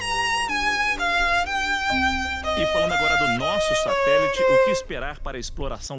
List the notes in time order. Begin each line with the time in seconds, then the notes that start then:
0.00 A#5
0.48 G#5
0.99 F5
1.46 G5
2.43 D#5
2.89 F5
3.40 D#5
3.87 C#5
4.35 C5